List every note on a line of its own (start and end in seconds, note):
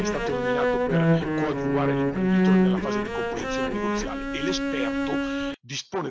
0.00 0.15 G#3
0.15 0.30 A#3
0.30 0.90 B3
0.90 1.21 E3
1.23 1.52 D#3
1.52 2.14 C#3
2.14 2.76 F#3
2.80 3.06 G#3
3.06 3.37 A#3
3.42 3.71 C4
3.71 4.02 G#3
4.03 5.54 C#4